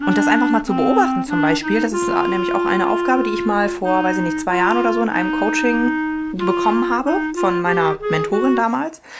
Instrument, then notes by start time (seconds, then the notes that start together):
clarinet
0.00 D4
0.66 C4
1.27 D4
1.60 D#4
1.90 F4
3.82 D#4
4.47 F4
5.08 D#4
6.36 F4
7.03 D#4
7.33 F4
7.64 G4
7.99 G#4
8.29 F#4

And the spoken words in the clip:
Und das einfach mal zu beobachten zum Beispiel, das ist nämlich auch eine Aufgabe, die ich mal vor, weiß ich nicht, zwei Jahren oder so in einem Coaching bekommen habe von meiner Mentorin damals.